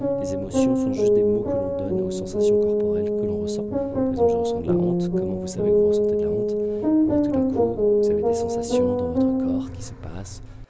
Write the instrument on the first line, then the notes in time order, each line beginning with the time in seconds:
tuba
0.00 C#4
0.53 C4
0.96 G#3
1.45 C#4
1.89 F#3
2.33 G#3
3.71 C#4
3.94 C4
4.17 A#3
4.67 F3
5.11 F#3
5.57 G#3
6.82 D#4
7.09 D4
7.31 C4
7.55 A#3
7.76 G#3
8.22 A#3
8.70 B3
9.14 C4